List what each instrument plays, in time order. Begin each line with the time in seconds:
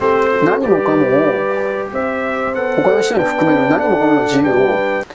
0.00 tuba A3, trombone C4, horn G4, trumpet C5
0.32 horn F#4
0.62 tuba G3, trombone G4, horn B4, trumpet D5
1.92 tuba C4, horn C5, trumpet E5
2.54 tuba B3, trombone A4, trumpet F#5
2.84 tuba A3
3.15 tuba B3, trombone D4, horn B4, trumpet G5
3.47 tuba C4
3.77 tuba D4, horn A4, trumpet F#5
4.42 tuba G3, horn B4, trumpet G5